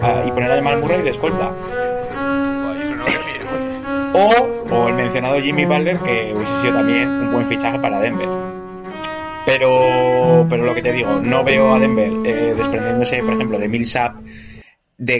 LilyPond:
\new Staff \with { instrumentName = "double bass" } { \time 4/4 \tempo 4 = 141 b,4 b8 ais8 gis4 fis4 | b4 cis'4. d'8 dis'4 | c'4 cis'4 ais4 fis4~ | fis4 f4 fis4 cis'4~ |
cis'2. fis4~ | fis4 dis'2 e'4 | e4 e'8 dis'8 cis'8 b8 a4~ | a4 d'8 cis'8 b4 a4 | }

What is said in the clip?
a- y poner a Jamal Murray de escolta. Buah, eso no veo ni de coña. O, o el mencionado Jimmy Butler, que hubiese sido también un buen fichaje para Denver. Pero, pero lo que te digo, no veo a Denver eh, desprendiéndose, por ejemplo, de Millsap, de